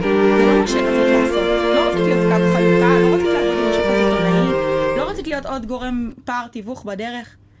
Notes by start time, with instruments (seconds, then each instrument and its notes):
0.00 cello G3, viola D4, violin G4 A#4
0.65 cello A3, viola C4, violin F4 C5
1.29 cello A#3, viola A#3, violin D5
1.93 cello F3, viola A3, violin C5
2.57 viola F4, violin A4
3.18 cello A#3, violin A#4 D5
3.54 cello A3
3.84 cello G3, viola G4
4.17 cello F3
4.46 cello D#3, violin C5